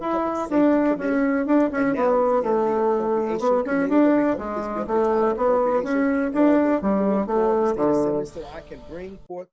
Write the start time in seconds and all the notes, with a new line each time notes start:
0.00 E4
0.49 D4
0.97 C#4
1.46 D4
1.71 C#4
1.95 B3
2.43 A3
3.39 B3
3.65 C#4
3.89 D4
4.38 G#3
4.87 A3
5.36 B3
5.83 C#4
6.33 D4
6.81 G3
7.26 A3
7.76 D3